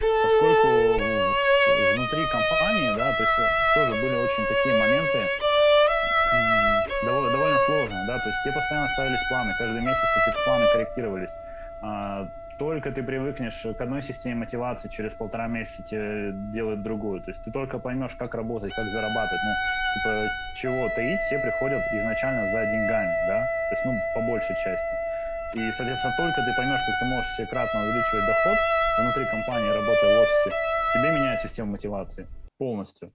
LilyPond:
\new Staff \with { instrumentName = "violin" } { \time 4/4 \tempo 4 = 61 a'4 cis''4 dis''4 e''4 | cis''4. d''8 e''4 cis''4 | fis''2 e''8 d''8 e''4~ | e''1~ |
e''2. fis''4~ | fis''4 e''2.~ | e''2 fis''2 | e''2 d''4 e''4 | }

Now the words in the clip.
поскольку внутри компании, да, то есть тоже были очень такие моменты, довольно, довольно сложные, да, то есть тебе постоянно ставились планы, каждый месяц эти планы корректировались. Только ты привыкнешь к одной системе мотивации, через полтора месяца тебе делать другую. То есть ты только поймешь, как работать, как зарабатывать. Ну, типа, чего таить, все приходят изначально за деньгами, да, то есть, ну, по большей части. И, соответственно, только ты поймешь, как ты можешь всекратно увеличивать доход внутри компании, работая в офисе, тебе меняют систему мотивации полностью.